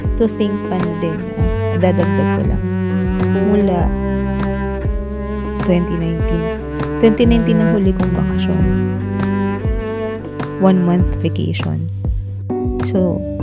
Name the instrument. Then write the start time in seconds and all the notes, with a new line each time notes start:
cello
0.00 G#3
1.19 A3
1.83 G3
2.39 F#3
3.61 G3
4.83 G#3
6.01 A3
6.59 D3
7.20 E3
7.80 F#3
9.01 G3
9.59 A3
10.19 D3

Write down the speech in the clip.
to think pa na din, ah, dadagdag ko lang, mula 2019. 2019 ang huli kong bakasyon. One month vacation. So,